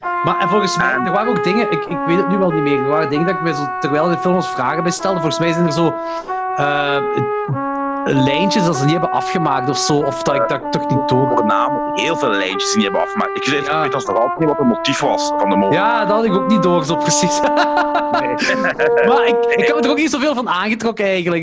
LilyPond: \new Staff \with { instrumentName = "trombone" } { \time 4/4 \tempo 4 = 96 f'4. fis'8 gis'4 cis'4 | gis'4 fis'2. | e'2 fis'4 gis'4 | cis'4 d'4 fis'2 |
e'4 d'2. | g'2~ g'8 f'8 e'4 | d'2 c'4 d'4~ | d'4. c'8 ais2 | }